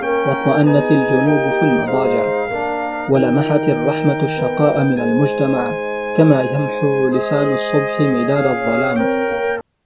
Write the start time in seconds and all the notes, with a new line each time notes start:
0.00 A#3 C#4 A#4 G5
0.62 B3 D#4 G#4 G#5
1.24 A#3 G4 G5
1.85 G#3 C5 F5
2.47 A#3 D4 A#4
3.10 D#3 D#4 G5
4.36 B3
4.95 G#3 C5 G#5
7.11 G#4 D#5
8.35 C#4 C#5 F5
8.95 C4 A#4 G5
9.29 A#3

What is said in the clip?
واطمأنت الجنوب في المضاجع. ولمحت الرحمة الشقاء من المجتمع كما يمحو لسان الصبح مداد الظلام.